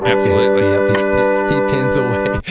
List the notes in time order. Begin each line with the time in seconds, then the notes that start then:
0.00 G3 D4 B4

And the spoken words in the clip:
Absolutely. Yep. He, pin, he pins away.